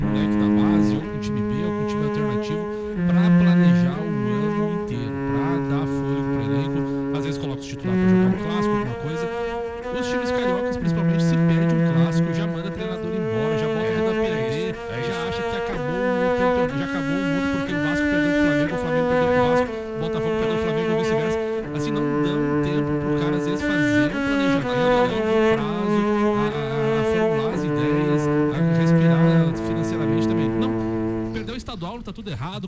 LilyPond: \new Staff \with { instrumentName = "cello" } { \time 4/4 \tempo 4 = 61 gis,4 gis2 f4 | gis4 cis2. | fis8 gis8 ais4 b4 e4~ | e4 a2 ais4 |
b4 cis'4 d'4 b4 | a2 d2 | d'8 cis'8 b8 a8 gis4 a4 | d4 e4 a,2 | }